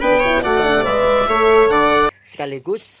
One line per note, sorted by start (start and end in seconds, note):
0.00 0.43 B3
0.00 0.23 D4
0.00 0.19 B4
0.00 0.43 G5
0.19 0.43 E4
0.19 0.40 C#5
0.42 0.86 A3
0.42 0.63 F#4
0.42 1.27 D5
0.42 0.84 F#5
0.63 0.84 D4
0.84 1.27 G#3
0.84 1.27 B4
0.84 1.69 E5
1.27 1.68 A3
1.27 2.09 A4
1.27 1.71 C#5
1.68 2.09 D3
1.68 2.09 D5
1.68 2.09 F#5